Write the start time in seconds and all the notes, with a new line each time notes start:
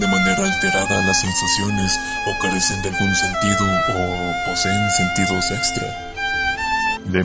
0.00 F5
0.43 G5
0.84 G#5
1.25 A#5
1.67 G#5
2.91 G5
3.33 E5
3.95 F5
6.16 G5
6.57 A5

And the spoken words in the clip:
de manera alterada las sensaciones o carecen de algún sentido o poseen sentidos extra. De